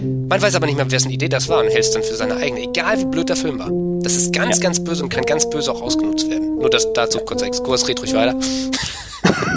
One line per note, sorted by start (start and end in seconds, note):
0.00 1.46 C3
1.47 2.20 A3
2.20 2.91 B3
2.91 3.64 C4
3.65 5.11 F3
5.12 5.85 A#3
5.86 6.57 D#4
6.57 7.30 A3
7.32 8.05 B3
8.06 8.77 C4